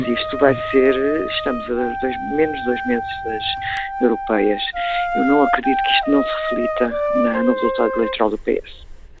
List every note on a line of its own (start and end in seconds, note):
0.00 1.71 D#5
1.71 4.73 G5
4.73 5.59 F5
5.63 6.02 G5
6.02 6.88 D#5
6.90 7.32 D5
7.32 8.19 C5